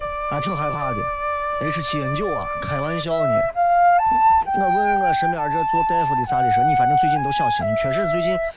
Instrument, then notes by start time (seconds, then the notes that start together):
flute
0.00 D5
3.06 E5
3.54 F5
3.98 A5
4.45 G5
5.36 A5
6.25 F#5
7.15 G#5
7.60 E5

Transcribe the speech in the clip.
啊，挺害怕的。H 七 N 九啊，开玩笑呢，我问我身边这做大夫的啥的说，你反正最近都小心，确实最近